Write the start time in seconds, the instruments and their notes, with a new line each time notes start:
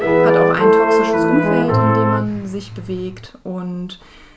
0.00 tuba E3, trombone B3, horn G#4, trumpet E5
0.28 trumpet D5
0.56 trombone A3, tuba A3, horn E4, trumpet C5
1.12 tuba E3, trumpet B4
1.40 trombone G#3
1.68 tuba A2, trombone C4, trumpet A4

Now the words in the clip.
hat auch ein toxisches Umfeld, in dem man sich bewegt und